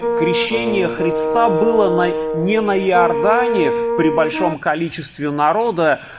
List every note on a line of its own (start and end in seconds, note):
0.00 0.48 A#3
0.48 0.96 A#2
0.96 2.89 D#3
2.92 4.32 A#3
4.32 4.56 D#4